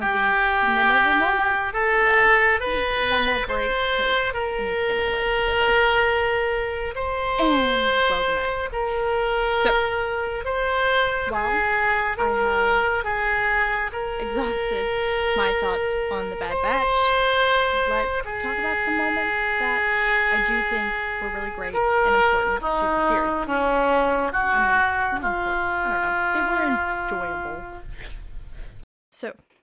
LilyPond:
\new Staff \with { instrumentName = "oboe" } { \time 4/4 \tempo 4 = 69 g'2 a'4 b'4 | c''4 ais'2. | c''2 ais'2 | c''4 gis'4 ais'4 gis'4 |
ais'2. c''4~ | c''4 gis'2.~ | gis'4 ais'4 dis'4 cis'4 | fis'4 f'2. | }